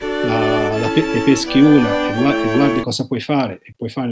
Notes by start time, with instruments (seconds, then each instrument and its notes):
0.01 cello D4, viola F#4, violin A4 D5
0.71 cello C#4, viola E4, violin A5
1.44 cello B3, violin D5 G5
1.63 viola D4
2.14 cello A3, viola E4, violin C#5